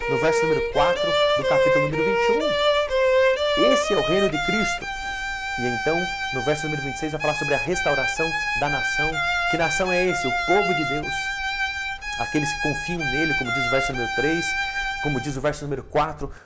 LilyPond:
\new Staff \with { instrumentName = "violin" } { \time 4/4 \tempo 4 = 125 ais'4. c''8 d''4 c''4 | ais'4 d''4 c''4 d''4 | dis''4 f''4 g''2~ | g''2. gis''4 |
g''4 gis''4 g''4 f''4 | g''8 gis''8 f''2 g''4~ | g''4 gis''2 g''4 | f''4 g''2. | }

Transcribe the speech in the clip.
no verso número 4 do capítulo número 21. Esse é o reino de Cristo. E então, no verso número 26, vai falar sobre a restauração da nação. Que nação é esse? O povo de Deus. Aqueles que confiam nele, como diz o verso número 3, como diz o verso número 4,